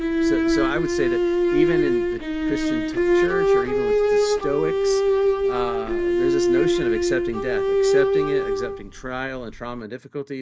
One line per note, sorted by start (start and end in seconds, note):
0.00 0.73 E4
0.73 2.19 F4
2.20 2.93 D#4
2.95 3.29 F4
3.29 3.66 G4
3.66 4.39 G#4
4.40 5.86 G4
5.87 7.33 F4
7.33 8.79 G4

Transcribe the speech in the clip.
so so i would say that even in the christian t- church or even with the stoics uh, there's this notion of accepting death accepting it accepting trial and trauma and difficulty